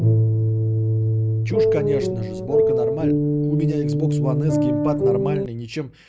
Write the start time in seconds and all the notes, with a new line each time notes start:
0.00 A2
1.52 A3
1.75 G#3
2.00 F#3
2.49 A3
2.99 D3
4.48 D4
4.99 G3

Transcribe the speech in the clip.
Чушь, конечно же, сборка нормальная. У меня Xbox One S, геймпад нормальный, ничем